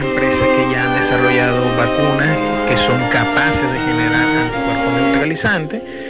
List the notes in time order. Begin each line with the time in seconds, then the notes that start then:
0.00 C4 D#4 G4 C5
0.74 B3 D4 G5
1.47 C4 D#4 D#5
2.23 G#3 C5 F5
2.99 A#3 D4 A#4
3.73 D#3 D#4 F#5
4.49 A#3 C#4 F5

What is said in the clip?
empresas que ya han desarrollado vacunas que son capaces de generar anticuerpos neutralizantes